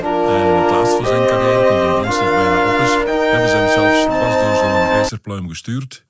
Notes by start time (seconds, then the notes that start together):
0.00 A#3 D4 F4 A#4
1.03 G4 C5 D#5
1.09 C4
2.03 D4 F4 A#4 F5
3.06 D#4 G5
4.07 C4 C5 A5